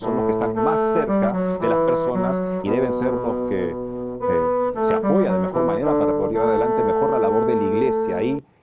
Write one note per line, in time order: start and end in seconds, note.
0.01 0.54 A2
0.55 1.07 A3
1.07 1.32 G3
1.32 1.58 F#3
1.59 2.11 E3
2.13 2.63 F#3
2.63 4.19 B2
4.19 4.72 B3
4.74 5.00 A3
5.01 5.27 G3
5.27 5.52 F#3
5.52 5.78 E3
5.81 6.33 D3
6.33 8.39 A3